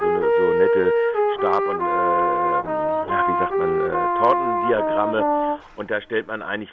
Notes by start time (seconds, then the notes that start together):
0.00 G#4
0.21 A#4
1.14 G#4
1.38 G4
1.79 F4
2.64 D#4
3.08 F4
3.50 G4
3.92 F4
4.75 D#4
5.16 D4